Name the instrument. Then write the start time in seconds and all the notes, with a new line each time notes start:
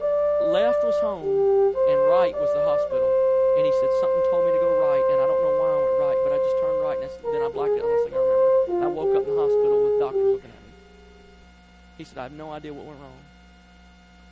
horn
0.00 D5
1.21 G4
1.74 C5
2.33 D5
2.90 C5
7.23 A#4
7.54 G#4
7.79 A#4
8.11 C5
8.67 F4
8.99 G4
9.23 G#4
10.11 G4